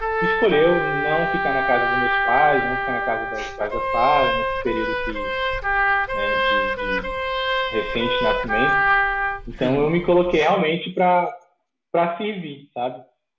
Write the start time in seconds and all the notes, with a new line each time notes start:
0.00 A4
0.50 G4
3.70 C5
4.65 B4
5.14 C5
5.62 G4
6.08 C5
6.77 B4
7.03 C5
7.99 B4
8.47 G4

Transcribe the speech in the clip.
escolheu não ficar na casa dos meus pais, não ficar na casa dos pais da Sara nesse período que né, de, de recente nascimento. Então eu me coloquei realmente para servir, sabe?